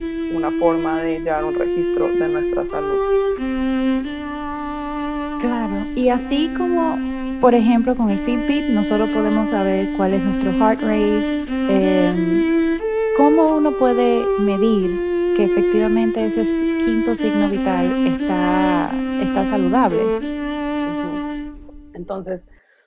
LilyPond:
\new Staff \with { instrumentName = "viola" } { \time 4/4 \tempo 4 = 89 e'2 f'2 | g'4 c'4 d'2~ | d'4 c'2. | d'2. c'4 |
d'4 c'8 d'8 e'4 a'4 | g'2 f'2 | e'4. d'8 c'4 d'4 | c'4. a8 d'2 | }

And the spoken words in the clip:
una forma de llevar un registro de nuestra salud. Claro, y así como, por ejemplo, con el Fitbit, nosotros podemos saber cuál es nuestro heart rate, em, ¿cómo uno puede medir que efectivamente ese quinto signo vital está, está saludable? Entonces,